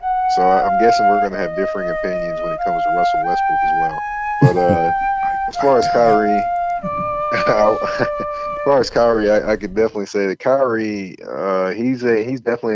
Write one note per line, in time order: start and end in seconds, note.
0.00 0.62 F#5
0.62 1.27 F5
1.30 2.57 D#5
2.57 3.23 F5
3.23 3.88 G5
3.88 4.53 G#5
4.54 5.52 G5
5.54 6.82 F5
6.82 8.77 D5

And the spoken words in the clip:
So I'm guessing we're going to have differing opinions when it comes to Russell Westbrook as well. But uh, I, as far I as. Kyrie, as far as Kyrie, I, I could definitely say that Kyrie, uh, he's a he's definitely